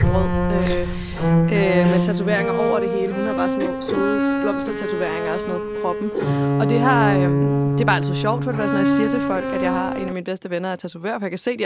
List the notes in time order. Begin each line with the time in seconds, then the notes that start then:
0.01 F3
1.19 E3
1.57 F3
2.34 A#3
3.11 C4
3.91 C#4
4.66 G#3
6.22 C#3
8.57 C#4
9.35 C4